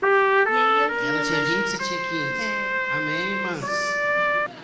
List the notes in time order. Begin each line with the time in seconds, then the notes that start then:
0.02 G4
0.45 A4
0.88 A#4
1.79 C5
3.61 D5